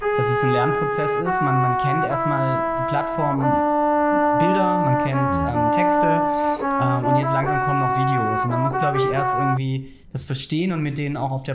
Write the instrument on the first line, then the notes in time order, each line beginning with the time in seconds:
trombone
0.01 G#4
1.25 F#4
2.10 E4
3.41 D4
5.11 C#4
5.52 D4
6.61 C#4
7.01 D4
7.22 E4
7.45 F#4
8.49 E4
8.72 F#4
8.93 G4
9.15 F#4